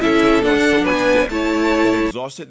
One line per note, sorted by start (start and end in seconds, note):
0.00 0.43 C#4
0.00 0.42 E4
0.00 0.83 A4
0.00 0.43 E5
0.42 1.27 D4
0.42 0.85 D4
0.42 0.85 F#5
0.83 1.27 B3
0.83 1.25 B4
0.83 1.28 G#5
1.29 2.11 A3
1.29 2.11 E4
1.29 2.11 C#5
1.29 2.11 A5